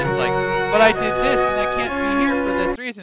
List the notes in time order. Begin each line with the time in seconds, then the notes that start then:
0.00 F#3 F#4 A#4 F#5
0.94 B3 D#5 G#5
1.83 C#4 F4 C#5
2.28 B4